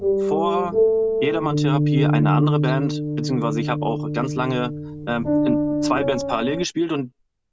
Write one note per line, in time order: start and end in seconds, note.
0.00 0.70 G3
0.72 1.41 A3
1.41 5.24 D3
5.24 5.94 D4
5.96 6.63 C#4